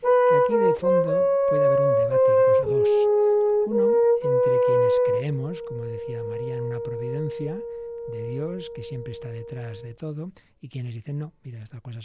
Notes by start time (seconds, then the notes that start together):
0.02 B4
0.50 A#4
0.82 C5
1.05 C#5
2.10 C5
2.63 G#4
3.70 A#4
4.21 B4
5.25 A#4